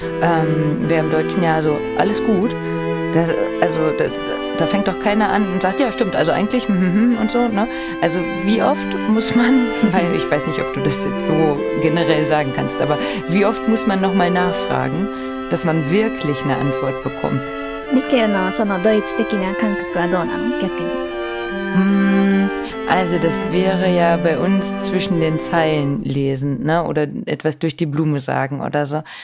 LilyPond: <<
  \new Staff \with { instrumentName = "violin" } { \time 4/4 \tempo 4 = 74 e'4 g'4 a'4 b'4 | c''4 d''4 e''2~ | e''8. f''8 g''2 f''8.~ | f''16 e''4 d''4 c''4 d''8.~ |
d''16 e''4 d''4 e''4.~ e''16~ | e''2 f''4 g''4 | a''2 g''2 | e''4 d''2 c''4 | }
  \new Staff \with { instrumentName = "violin" } { \time 4/4 b4 e'4. fis'8 gis'4 | a'4 g'2.~ | g'4~ g'16 c''4. b'8 a'8.~ | a'16 g'8 c''8 b'4 a'4 g'8.~ |
g'1 | c''4 e''4 d''4 c''4~ | c''4 d''2 g'4 | a'2 g'2 | }
  \new Staff \with { instrumentName = "viola" } { \time 4/4 g4 b4 c'4 e'4~ | e'4 d'4 c'2~ | c'8. d'8 e'4. d'8 c'8 d'16~ | d'16 e'16 f'16 g'4 f'8 e'4 d'8.~ |
d'16 c'4 g4 c'4.~ c'16 | g'4 a'2 g'4 | f'2. e'8 d'8 | c'2 b4 e'4 | }
  \new Staff \with { instrumentName = "cello" } { \time 4/4 e2 a,4 e4 | a4 b4 c'2~ | c'2~ c'16 g4 a8 b16~ | b16 c'4 g4 a4 b8.~ |
b16 c'4 b4 c'4.~ c'16~ | c'4 cis'4 d'4 e'4 | f'8 e'8 d'8 c'8 ais8 g8 c'8 ais8 | a8 g8 f4 g4 c4 | }
>>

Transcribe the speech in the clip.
Ähm, Wäre im Deutschen ja so alles gut. Das, also da, da, fängt doch keiner an und sagt, ja, stimmt, also eigentlich hm, hm, hm, und so, ne? Also wie oft muss man, weil ich weiß nicht, ob du das jetzt so generell sagen kannst, aber wie oft muss man nochmal nachfragen, dass man wirklich eine Antwort bekommt? 理系のそのドイツ的な感覚はどうなの逆に。Hm, also das wäre ja bei uns zwischen den Zeilen lesen, ne? Oder etwas durch die Blume sagen oder so.